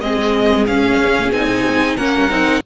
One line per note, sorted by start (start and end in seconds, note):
0.00 0.67 G#3
0.00 0.67 C4
0.00 1.96 G#4
0.00 0.65 D#5
0.66 1.32 C#4
0.66 1.34 C#4
0.66 1.32 F5
1.32 1.97 C4
1.32 1.98 D#4
1.32 1.97 G#5
1.96 2.30 A#3
1.96 2.29 C#4
1.96 2.61 A#4
1.96 2.61 F#5
2.29 2.61 C4
2.29 2.61 D#4